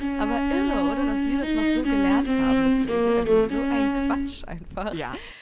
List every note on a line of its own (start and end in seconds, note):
0.00 1.42 C#4
1.42 1.83 D#4
1.83 2.25 C#4
2.25 2.87 C4
2.87 3.27 A#3
3.27 3.47 A3
3.50 4.32 C#4